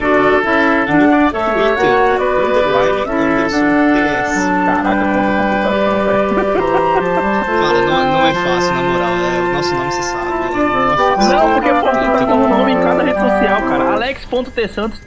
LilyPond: <<
  \new Staff \with { instrumentName = "flute" } { \time 4/4 \tempo 4 = 137 d''4 e''4 fis''4 e''4 | fis''4 d''2 e''4 | fis''2 a''4 g''4~ | g''4 d''2 ais''4 |
a''2 g''4 a''4~ | a''1~ | a''4 g''4. f''8 e''4~ | e''4 d''2 c''4 | }
  \new Staff \with { instrumentName = "oboe" } { \time 4/4 a'2~ a'8 d''8 cis''4~ | cis''4 b'2 a'4~ | a'2. b'4~ | b'2. c''4~ |
c''1~ | c''1 | d''4. b'8 c''8 d''8 g'4 | a'2 g'2 | }
  \new Staff \with { instrumentName = "clarinet" } { \time 4/4 fis'4 e'4 d'4 a'8 g'8 | fis'2 g'4 e'4 | d'1~ | d'4 g'2.~ |
g'4 f'4. e'8 f'4~ | f'1~ | f'4 g'8 f'8 e'8 d'8 c'4~ | c'2 b4 e'4 | }
  \new Staff \with { instrumentName = "bassoon" } { \time 4/4 d'4 cis'4 d'4 a4 | ais4 b2 cis'4 | d'2 fis4 g4~ | g2. e4 |
f8 g8 a8 ais8 c'4 f4~ | f2 f'4. e'8 | d'8 c'8 b8 g8 a8 b8 c'8 b8 | a8 g8 f4 g4 c4 | }
>>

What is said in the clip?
é mudo. E no Twitter é underline Anderson TS. Caraca, quanta complicação, velho. Cara, não, não é fácil, na moral. É, o nosso nome você sabe, é, não, não é fácil. Não, ter, porque, pô, tu tá com o um nome em cada rede social, cara. Alex.tsantos